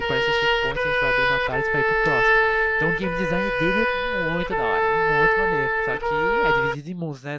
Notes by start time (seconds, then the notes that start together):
0.00 A#4
0.75 B4
1.51 A4
3.02 B4
4.50 A4
6.01 A#4